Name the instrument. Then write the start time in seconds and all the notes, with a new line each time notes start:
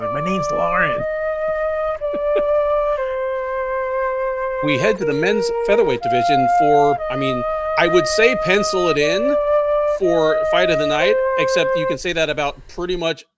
flute
0.00 D5
0.97 D#5
2.00 D5
2.97 C5
4.99 A#4
6.00 F5
6.98 D#5
8.99 D5
10.00 D#5
10.99 C5